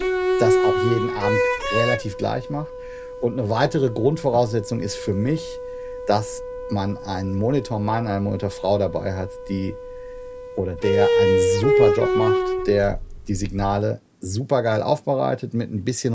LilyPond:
\new Staff \with { instrumentName = "violin" } { \time 4/4 \tempo 4 = 150 fis'2. b'4 | cis''4 b'2.~ | b'1~ | b'1~ |
b'1~ | b'1~ | b'2. ais'4~ | ais'4 gis'4 fis'2 | }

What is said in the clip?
das auch jeden Abend relativ gleich macht. Und eine weitere Grundvoraussetzung ist für mich, dass man einen Monitormann, eine Monitorfrau dabei hat, die oder der einen super Job macht, der die Signale super geil aufbereitet, mit ein bisschen